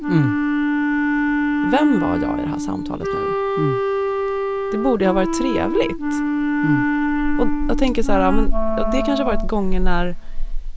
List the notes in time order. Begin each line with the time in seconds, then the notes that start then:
0.00 D4
3.00 G4
4.99 E4
5.97 D4
8.01 C#4
8.49 A3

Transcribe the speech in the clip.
mm, Vem var jag i det här samtalet nu? mm, Det borde ha varit trevligt. mm, Och jag tänker så här, ja, men det kanske varit gånger när